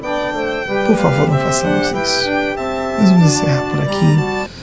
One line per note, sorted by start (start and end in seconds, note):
0.00 0.32 B3
0.00 0.64 D4
0.00 0.33 D5
0.00 0.97 G5
0.32 0.64 A3
0.32 0.66 C5
0.65 1.29 G3
0.65 3.20 G4
0.65 1.29 B4
0.97 1.29 F5
1.29 1.61 C4
1.29 1.93 C5
1.29 1.63 E5
1.63 1.92 D4
1.63 1.94 F#5
1.92 2.23 E4
1.92 2.55 B4
1.92 2.56 G5
2.23 2.55 D4
2.55 3.18 C4
2.55 3.19 E5
2.55 3.84 A5
3.18 3.82 D4
3.18 3.83 F#4
3.18 4.46 D5
3.84 4.46 G3
3.84 4.13 G4
3.84 4.17 A#5
4.13 4.45 F#4
4.13 4.46 A5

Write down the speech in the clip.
Por favor, não façamos isso. Nós vamos encerrar por aqui,